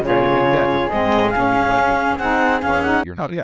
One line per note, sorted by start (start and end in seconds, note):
0.00 0.86 C#3
0.00 0.89 F4
0.00 3.04 G#4
0.00 0.89 C#5
0.89 1.35 G#3
0.89 1.33 C4
0.89 1.30 D#5
1.30 2.19 C#4
1.30 2.16 F5
2.17 2.62 C4
2.17 2.60 D#4
2.17 2.61 F#5
2.60 2.81 C#4
2.60 3.04 C#4
2.60 2.82 F5
2.82 3.04 D#4
2.82 3.03 F#5